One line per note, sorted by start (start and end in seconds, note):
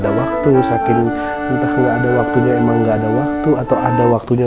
0.00 0.26 C#4
0.00 0.38 E4
0.00 4.13 A4
0.00 0.52 E5
0.29 0.51 B3
0.38 0.51 D4
0.51 0.76 C#4
0.51 0.78 E4
0.51 1.03 G5
0.78 1.03 A3
0.78 1.03 C#4
1.03 2.06 D4
1.03 3.62 D4
1.03 3.62 F#5
2.06 3.09 D3
3.09 3.61 D4
3.64 4.13 C4
3.64 4.13 D#4
3.64 4.13 A5